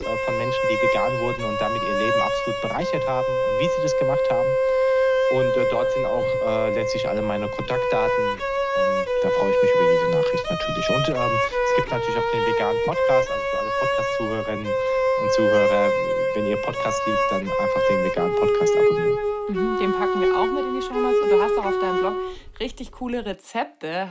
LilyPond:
\new Staff \with { instrumentName = "violin" } { \time 4/4 \tempo 4 = 86 c''2 cis''2 | c''1~ | c''2. b'4 | cis''4 b'2 dis''4 |
cis''8 b'8 ais'4. c''8 cis''4~ | cis''4 c''2. | cis''4 c''4 gis'2 | fis'2 gis'4 fis'4 | }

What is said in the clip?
äh, von Menschen, die vegan wurden und damit ihr Leben absolut bereichert haben und wie sie das gemacht haben. Und dort sind auch letztlich alle meine Kontaktdaten und da freue ich mich über jede Nachricht natürlich. Und ähm, es gibt natürlich auch den veganen Podcast, also für alle Podcast-Zuhörerinnen und Zuhörer, wenn ihr Podcast liebt, dann einfach den veganen Podcast abonnieren. Mhm, den packen wir auch mit in die Shownotes und du hast auch auf deinem Blog richtig coole Rezepte,